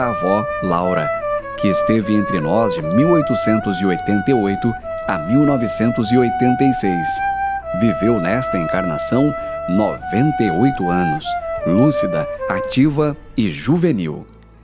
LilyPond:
\new Staff \with { instrumentName = "flute" } { \time 4/4 \tempo 4 = 150 d''2 e''4 d''8 cis''8 | d''4 cis''4 b'4 d''4 | e''4 fis''2. | e''2. fis''4~ |
fis''4 g''2 e''4~ | e''1~ | e''4 fis''2 g''4 | f''8 e''8 d''2 c''4 | }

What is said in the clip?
avó, Laura, que esteve entre nós de 1888 a 1986. Viveu nesta encarnação 98 anos, lúcida, ativa e juvenil.